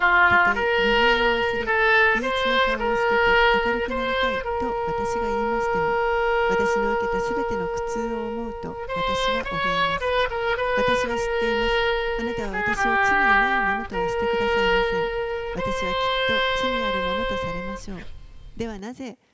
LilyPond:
\new Staff \with { instrumentName = "oboe" } { \time 4/4 \tempo 4 = 108 f'4 ais'2 a'4 | c''4 ais'2 c''4 | ais'1~ | ais'1 |
c''4 cis''4 b'8 ais'8 b'4 | ais'2~ ais'8 gis'8 g'4~ | g'4 ais'2. | c''1 | }